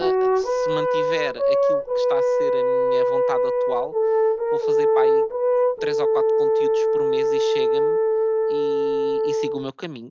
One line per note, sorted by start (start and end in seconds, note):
0.00 0.43 F#4
0.43 1.36 B4
1.36 1.82 C#5
1.87 3.92 B4
3.92 4.38 A4
4.38 4.60 A#4
4.60 5.29 A4
5.30 5.76 B4
5.78 9.70 A4